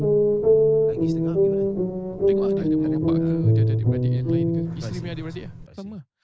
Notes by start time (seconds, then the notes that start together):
0.00 G#3
0.42 A3
0.97 E3
1.33 G3
1.76 F#3
2.20 G3
2.60 D#3
3.02 E3
3.43 A2
3.84 B2
4.25 E3